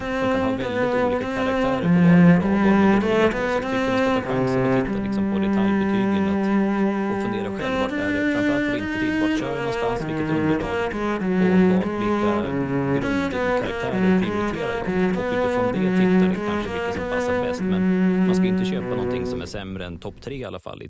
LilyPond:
\new Staff \with { instrumentName = "cello" } { \time 4/4 \tempo 4 = 99 c'4 b4 c'4 f4 | g4 a8 b8 c'4 c4 | g1~ | g8 c'8 d'4. dis'4 ais8~ |
ais8 dis4 ais8 gis8 fis4 gis8~ | gis8 cis4 cis'8 b8 ais8 fis8 gis8 | ais8 fis8 b4 fis4 gis8 ais8 | b4 fis2 b,4 | }